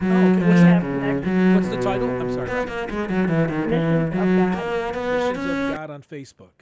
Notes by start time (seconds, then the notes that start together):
0.00 F#3
0.40 F3
0.81 C#3
1.25 F#3
1.64 B2
2.47 B3
2.67 A#3
2.90 G#3
3.09 F#3
3.28 E3
3.48 D#3
3.70 E3
4.12 F#3
4.53 A#3
4.94 B3
5.35 C#4